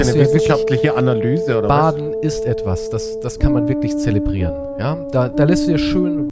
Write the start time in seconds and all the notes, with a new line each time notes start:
0.00 A3
3.39 D4
4.38 C#4
5.32 D4